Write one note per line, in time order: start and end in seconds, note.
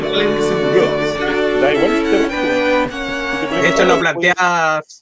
0.00 1.16 D3
0.00 1.18 A3
0.00 1.15 F#4
0.00 1.74 D5
1.16 1.75 D4
1.16 1.76 F#4
1.16 2.30 A4
1.74 2.33 C#4
1.74 2.30 E4
1.74 2.03 E5
2.04 2.28 F#5
2.28 2.89 B3
2.28 2.88 D4
2.28 2.87 B4
2.28 2.86 G5
2.89 4.02 A#3
2.89 4.02 C#4
2.89 4.02 C#5
2.89 3.47 F#5
3.51 4.02 E5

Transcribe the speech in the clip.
con alguien que se murió, Da igual terror, si te de hecho, lo plantea